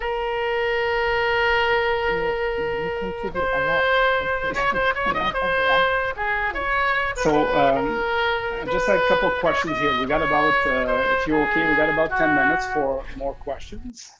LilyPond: \new Staff \with { instrumentName = "oboe" } { \time 4/4 \tempo 4 = 149 ais'1~ | ais'1~ | ais'16 c''2. cis''8 c''16~ | c''16 cis''8 dis''8 c''2 gis'8.~ |
gis'16 cis''4. b'16 ais'16 b'4 ais'8.~ | ais'4. b'2 cis''8 | dis''4 cis''2 c''4 | gis'2 fis'2 | }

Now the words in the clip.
You you contribute a lot for Cuba yeah. everywhere. so um, I just had a couple of questions here. We got about, uh, if you're okay, we got about 10 minutes for more questions.